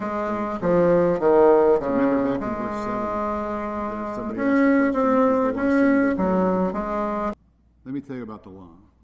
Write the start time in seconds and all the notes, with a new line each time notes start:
0.00 G#3
0.61 F3
1.19 D#3
1.79 C#3
2.40 G#3
4.35 C#4
4.93 C4
5.55 C#4
6.17 F#3
6.72 G#3